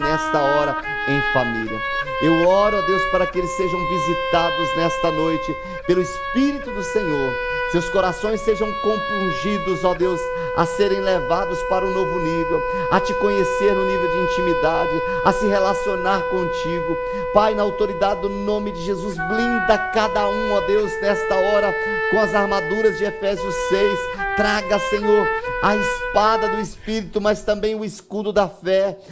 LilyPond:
\new Staff \with { instrumentName = "oboe" } { \time 4/4 \tempo 4 = 72 dis'4 gis'4 cis''8 c''8 cis''4 | c''2. cis''4 | b'2 cis''2 | b'1~ |
b'1~ | b'2. fis'4 | b'4 a'2. | b'4 g'8 c''8 a'8 b'4 a'8 | }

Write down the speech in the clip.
nesta hora em família. Eu oro a Deus para que eles sejam visitados nesta noite pelo Espírito do Senhor, seus corações sejam compungidos, ó Deus, a serem levados para um novo nível, a te conhecer no nível de intimidade, a se relacionar contigo. Pai, na autoridade do nome de Jesus, blinda cada um, ó Deus, nesta hora com as armaduras de Efésios 6. Traga, Senhor, a espada do Espírito, mas também o escudo da fé.